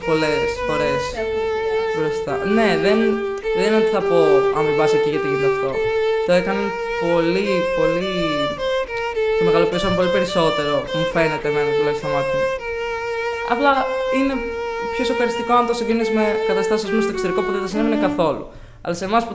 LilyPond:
\new Staff \with { instrumentName = "violin" } { \time 4/4 \tempo 4 = 105 ais'4 b'4 a'2 | g'2 a'4 g'4 | a'4 g'4 a'4 ais'4~ | ais'4 c''4 d''4 c''8 ais'8 |
a'4 d''8 c''8 d''4 c''8 ais'8 | a'4 c''4 ais'2 | c''4 ais'2. | a'4. g'8 fis'4 d'4 | }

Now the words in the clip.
πολλές φορές Σε έχουν επηρεάσει. μπροστά. Ναι, δεν, δεν είναι ότι θα πω «Α, μην πας εκεί γιατί γίνεται αυτό». Το έκαναν πολύ, πολύ... Το μεγαλοποιούσαν πολύ περισσότερο, μου φαίνεται εμένα τουλάχιστον στα μάτια μου. Απλά είναι πιο σοκαριστικό αν το συγκρίνεις με καταστάσεις ας πούμε, στο εξωτερικό που δεν θα συνέβαινε καθόλου. Αλλά σε εμάς που